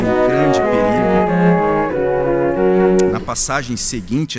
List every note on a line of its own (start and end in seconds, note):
0.00 0.32 B3
0.00 0.32 D#4
0.00 0.65 F#4
0.00 1.27 D#5
0.33 0.61 A#3
0.33 0.62 C#4
0.61 0.92 G#3
0.61 0.94 B3
0.61 1.91 G#4
0.96 1.27 F#3
0.96 1.25 A#3
1.25 1.58 F3
1.25 1.88 G#3
1.25 1.90 C#5
1.58 1.90 D#3
1.90 2.55 C#3
1.90 3.17 C#4
1.90 2.23 F#4
1.90 2.53 B4
2.24 2.55 F4
2.55 3.18 F#3
2.55 3.18 F#4
2.55 3.18 A#4